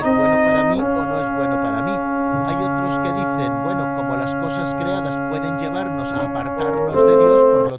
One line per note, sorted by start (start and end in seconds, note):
0.00 0.79 C4
0.00 0.77 D#4
0.00 6.54 G#4
0.00 0.77 D#5
0.77 6.92 C#4
0.77 2.32 C#4
0.77 7.69 F5
2.32 6.15 C#3
6.15 6.92 C#4
6.56 6.94 A#4
6.92 7.70 A3
6.92 7.69 C4
6.92 7.70 C5